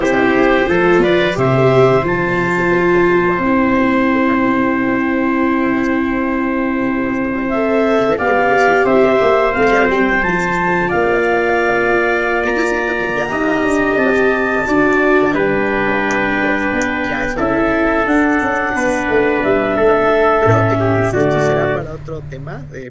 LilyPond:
<<
  \new Staff \with { instrumentName = "clarinet" } { \time 4/4 \tempo 4 = 88 c''4. d''8 e''4 a''4~ | a''4 g''2.~ | g''2. e''4 | f''4 e''4 f''8 g''8 a''4 |
f''2~ f''16 ais''4.~ ais''16~ | ais''8 a''2 g''4.~ | g''4. e''4 fis''4.~ | fis''8 e''2~ e''8 d''4 | }
  \new Staff \with { instrumentName = "trumpet" } { \time 4/4 g'4 a'8 b'8 c''2~ | c''1~ | c''1 | d''4 c''2. |
d''2.~ d''8 dis''8~ | dis''4. d''4 b'4.~ | b'4. a'2 b'8~ | b'4 a'4. g'8 fis'4 | }
  \new Staff \with { instrumentName = "viola" } { \time 4/4 e'4 f'4 g'4 f'4~ | f'4 e'2.~ | e'2. a'4 | g'2 c'4 f'4~ |
f'2.~ f'8 g'8~ | g'4. fis'4 d'4.~ | d'4. e'4 d'4.~ | d'2 cis'4 a4 | }
  \new Staff \with { instrumentName = "tuba" } { \time 4/4 c'4 f4 c4 f4~ | f4 c'2.~ | c'1 | b4 c'8 ais8 a8 g8 f4 |
ais2.~ ais8 dis'8 | d'8 c'4 d'4 g4.~ | g8 b4 cis'4 d'8 cis'8 b8 | a8 g8 a4 a,4 d4 | }
>>